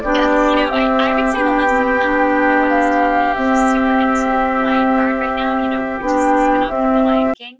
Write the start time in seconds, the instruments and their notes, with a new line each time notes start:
0.00 bassoon B3, clarinet D4, oboe G4, flute D5
0.68 bassoon C4, clarinet C4, flute E5
1.32 bassoon B3, clarinet D4, flute G5
1.66 clarinet C4
2.02 clarinet D4
2.69 flute F5
3.34 clarinet C4, bassoon C4, flute E5
6.00 bassoon B3, clarinet D4, flute G5
6.68 clarinet C4, bassoon C4, flute E5